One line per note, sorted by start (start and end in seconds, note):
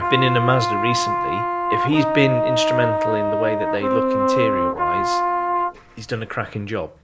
0.00 1.90 F4
1.93 3.80 D#4
3.80 4.75 C4
4.77 5.73 F4